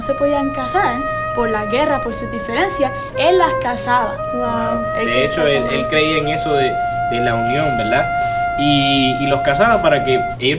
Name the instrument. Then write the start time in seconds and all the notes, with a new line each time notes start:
flute
0.00 D#5
2.07 C#5
3.13 C5
3.67 C#5
4.16 D#5
6.22 F5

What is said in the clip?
se podían casar por la guerra, por sus diferencias. Él las casaba. Wow. De hecho, él, creía en eso de, de la unión, ¿verdad? Y, y los casaba para que ellos